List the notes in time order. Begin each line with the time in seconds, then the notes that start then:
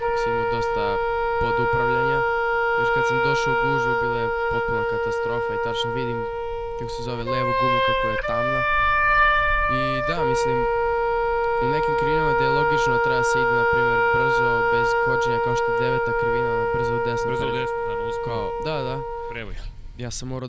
0.00 A#4
7.25 C5
8.22 D5
10.16 A#4